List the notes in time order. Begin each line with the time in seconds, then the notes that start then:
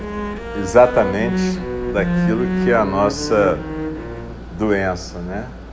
0.00 G#3
0.37 A#3
0.77 B3
1.17 F#3
1.58 B2
1.95 F3
2.35 F#3
2.76 C#3
3.16 D3
3.56 D#3
3.97 A#2